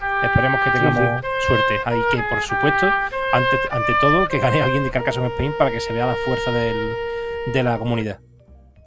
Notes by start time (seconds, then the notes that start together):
0.00 G4
1.22 C5
1.89 A#4
2.16 G#4
2.48 G4
3.11 C5
3.70 D5
4.29 C5
4.96 A#4